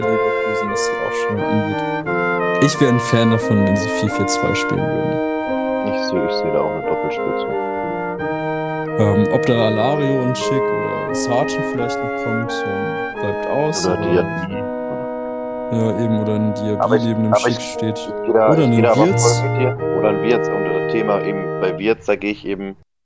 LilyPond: <<
  \new Staff \with { instrumentName = "trumpet" } { \time 4/4 \tempo 4 = 88 f''4 d''4 g''4 f''8 dis''8 | d''4 dis''4 f''4 g''4~ | g''4 f''2. | g''4 dis''2~ dis''16 c''8.~ |
c''16 dis''4 f''4 g''4 gis''8.~ | gis''4~ gis''16 fis''2~ fis''8.~ | fis''2. f''4~ | f''4 dis''2. | }
  \new Staff \with { instrumentName = "horn" } { \time 4/4 c''4 ais'2 a'4 | ais'4. a'8 ais'2 | c''2 ais'2~ | ais'2.~ ais'16 gis'8.~ |
gis'2~ gis'16 ais'4 b'8.~ | b'1~ | b'2. gis'8 b'8 | ais'8 gis'8 g'2. | }
  \new Staff \with { instrumentName = "trombone" } { \time 4/4 f'2 dis'8 d'8 c'4 | f'4 dis'4 f'4 dis'4~ | dis'2 d'8 c'8 d'4 | dis'4 ais4 dis'2~ |
dis'4~ dis'16 cis'2 dis'8.~ | dis'16 e'4 dis'2~ dis'8.~ | dis'1 | d'4 ais2. | }
  \new Staff \with { instrumentName = "tuba" } { \time 4/4 a4 ais4 dis4 f4 | ais4 c'4 d'4 dis'4 | c'4 gis4 ais8 gis8 g8 f8 | dis2 g4~ g16 gis8.~ |
gis16 c'4 cis'4 ais4 gis8.~ | gis16 e4 b2~ b8.~ | b2 ais8 gis8 ais4 | ais,4 dis2. | }
>>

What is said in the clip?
Leverkusen, was die Aufstellung angeht. Ich wäre ein Fan davon, wenn sie 4-4-2 spielen würden. Ich sehe ich seh da auch eine Doppelspitze. Ähm, ob da Alario und Schick oder Sargent vielleicht noch kommt, ähm, bleibt aus. Oder Diaby. Ja, eben, oder ein Diaby neben dem Schick ich, steht. ich da, Oder voll Wirtz. Oder ein Wirtz. Und das Thema eben bei Wirtz, da gehe ich eben